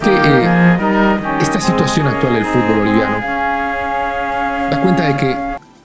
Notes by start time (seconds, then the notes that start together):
0.00 D#3 A#3 G4 D#5
0.41 F3 G#4
0.78 G3 D#4 A#4
1.19 D#3 C#4 G4
1.59 G#3 C4 G#4
1.98 A#3 C#4
2.39 C4 D#4
2.81 G#3 C4
3.20 C#4 F5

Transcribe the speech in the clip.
que eh, esta situación actual del fútbol boliviano da cuenta de que